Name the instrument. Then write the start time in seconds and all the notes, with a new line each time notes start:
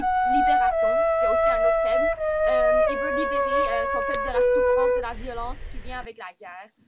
flute
0.00 F#5
0.70 E5
2.17 D#5
2.86 C#5
4.32 B4